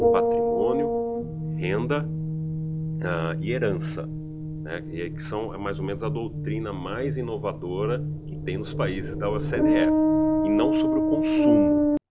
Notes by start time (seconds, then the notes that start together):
0.00 A#3
1.19 D#3
9.58 D#4
11.37 D4